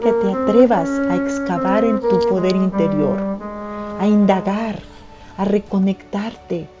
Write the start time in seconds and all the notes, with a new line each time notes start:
0.00 A#3
0.31 C4
0.70 C#4
1.53 C4
2.01 A#3
2.34 G#3
2.71 G3
3.38 G#3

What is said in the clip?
que te atrevas a excavar en tu poder interior, a indagar, a reconectarte